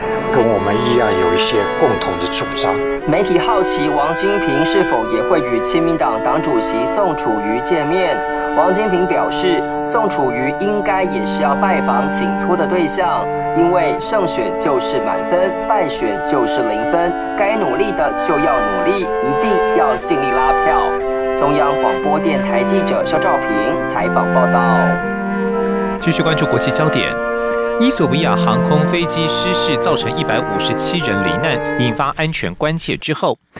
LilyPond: <<
  \new Staff \with { instrumentName = "flute" } { \time 4/4 \tempo 4 = 60 e''2. fis''4 | g''4 d''4 e''4 fis''4~ | fis''2. g''4~ | g''4 f''4 e''2 |
fis''4. g''4. fis''4 | g''4 e''4 d''4 c''4 | a'4 ais'4 dis''4 d''4 | c''4 ais'4 g'4 ais'4 | }
  \new Staff \with { instrumentName = "oboe" } { \time 4/4 cis''2. b'4~ | b'2 a'2~ | a'2. ais'4~ | ais'4 a'2.~ |
a'2 d''4 c''4 | d''4 c''4. b'8 g'4 | f'4. e'8 f'2~ | f'8 dis'8 d'4 dis'4 f'8 gis'8 | }
  \new Staff \with { instrumentName = "horn" } { \time 4/4 a'2~ a'8 gis'8 fis'4 | e'4 fis'4 e'4 d'4~ | d'1~ | d'2 cis'2 |
d'4 e'4 d'4 a'4 | g'2~ g'8 f'8 e'4 | c'4 ais4 c'4 ais4 | a4 ais4. c'8 d'4 | }
  \new Staff \with { instrumentName = "cello" } { \time 4/4 a8 gis8 a8 b8 cis'4 dis'4 | e'4 b4 cis'4 d'4~ | d'4 d2 g4~ | g4 d4 a2 |
d'4 cis'4 b4 a4 | b4 c'4 g4 c4 | f4 g4 a4 ais4 | f4 ais,4 dis4 d4 | }
>>